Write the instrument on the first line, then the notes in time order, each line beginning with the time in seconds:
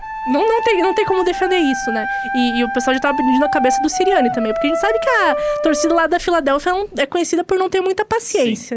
flute
0.00 A5
1.30 G5
3.01 A5
3.44 G5
3.89 F#5
4.33 E5
5.17 D5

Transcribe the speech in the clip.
não, não, tem, não tem como defender isso, né? E, e, o pessoal já tava pedindo a cabeça do Siriane também, porque a gente sabe que a torcida lá da Filadélfia é conhecida por não ter muita paciência.